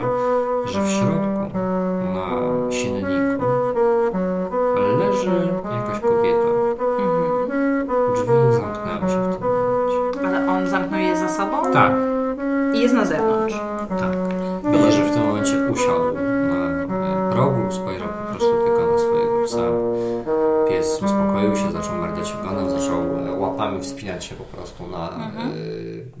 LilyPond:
\new Staff \with { instrumentName = "bassoon" } { \time 4/4 \tempo 4 = 80 b4 g4 fis4 b,4 | cis'8 b8 ais8 fis8 b4 fis8 gis8 | ais4 b4 cis'8 b8 ais8 gis8 | fis8 b4 cis'4 dis'4 c'8~ |
c'8 cis'4 a8 gis8 fis4 d'8~ | d'8 cis'8 b8 cis'4 fis4. | gis8 ais4. ais,4 dis4 | g4 gis4 cis2 | }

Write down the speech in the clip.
oka, że w środku na sienniku leży jakaś kobieta. Mhm. Drzwi zamknęły się w tym momencie. Ale on zamknął je za sobą Tak, i jest na zewnątrz. tak. Widzisz, że w tym momencie usiadł na e, progu, spojrzał po prostu tylko na swojego psa. Pies uspokoił się, zaczął merdać ogonem, zaczął e, łapami wspinać się po prostu na, Mhm.